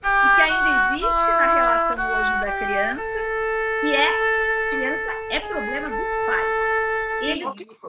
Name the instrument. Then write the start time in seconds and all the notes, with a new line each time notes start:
oboe
0.03 G4
0.47 F#4
1.01 E4
1.96 F#4
2.45 G4
2.96 A4
5.41 G#4
5.89 A4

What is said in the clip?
e que ainda existe na relação hoje da criança, que é criança é problema dos pais. Eles...